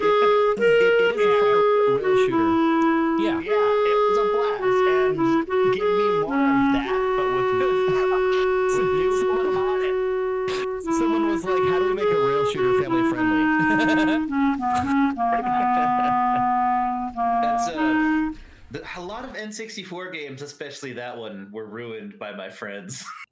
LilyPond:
\new Staff \with { instrumentName = "clarinet" } { \time 4/4 \tempo 4 = 105 gis'4 ais'4 gis'4. fis'8 | e'2 gis'2 | fis'4 e'8 fis'8 gis'4 cis'4 | fis'1~ |
fis'2. e'4 | fis'4 gis'4 fis'8 e'8 dis'4~ | dis'4 cis'8 b8 cis'8 ais8 b4~ | b2 ais4 dis'4 | }